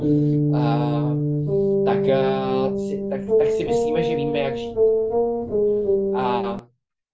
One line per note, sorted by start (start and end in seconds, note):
0.00 1.46 D3
1.46 3.28 G3
3.28 3.64 A3
3.66 4.74 A#3
4.74 5.11 A3
5.11 5.47 A#3
5.50 5.83 G#3
5.83 6.57 G3